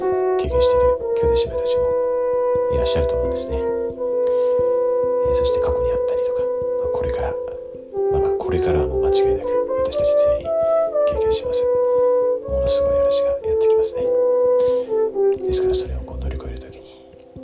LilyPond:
\new Staff \with { instrumentName = "horn" } { \time 4/4 \tempo 4 = 121 fis'4 b'4 ais'4 b'4~ | b'2. ais'4 | b'1~ | b'1 |
g'4 fis'4 g'4 b'8 c''8 | d''4 e''4 d''8 a'8 b'4~ | b'4 cis''2 a'4 | b'2 a'8 g'8 fis'4 | }